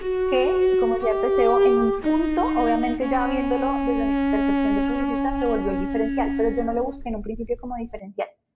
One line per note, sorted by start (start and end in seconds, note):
0.00 1.00 F#4
1.00 2.00 G4
2.03 3.00 D#4
3.00 7.00 C#4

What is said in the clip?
que, como decía Teseo, en un punto, obviamente ya viéndolo desde mi percepción de publicista, se volvió el diferencial, pero yo no lo busqué en un principio como diferencial.